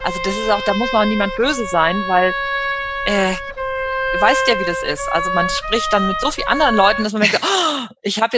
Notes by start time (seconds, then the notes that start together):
0.00 C5
1.41 C#5
3.56 C5
4.96 C#5
5.61 D#5
6.37 C#5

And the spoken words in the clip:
Also das ist auch, da muss man auch niemand böse sein, weil äh, weißt ja, wie das ist. Also man spricht dann mit so vielen anderen Leuten, dass man denkt, oh, ich habe